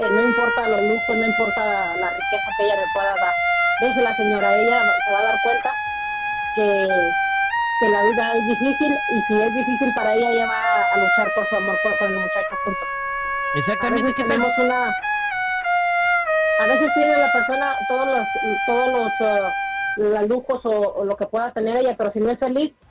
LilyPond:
\new Staff \with { instrumentName = "trumpet" } { \time 4/4 \tempo 4 = 96 ais'4 f''2~ f''8 g''8 | a''4 f''4 g''4 f''4 | g''4 gis''2 g''4 | ais''4 gis''2. |
fis''4 f''4 dis''2 | cis''2. f''8 fis''8 | gis''8 fis''8 f''4 dis''4 f''4 | g''1 | }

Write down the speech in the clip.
eh, no importa los lujos, no importa la riqueza que ella le pueda dar. Deje la señora, ella se va a dar cuenta que, que la vida es difícil y si es difícil para ella, ella va a luchar por su amor por, con el muchacho juntos. Exactamente, ¿qué tal? tenemos una... A veces tiene la persona todos los, todos los, uh, los lujos o, o lo que pueda tener ella, pero si no es feliz,